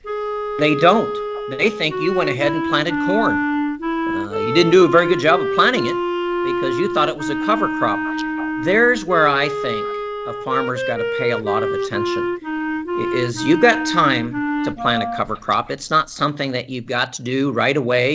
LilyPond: \new Staff \with { instrumentName = "clarinet" } { \time 4/4 \tempo 4 = 126 gis'1 | fis'4 e'4 d'2 | e'4 a'4 f'4 g'4 | f'2. dis'4~ |
dis'2. gis'4~ | gis'2 ais'8 c''8 ais'4 | g'4 f'4 dis'4 f'4 | dis'2 d'4 ais4 | }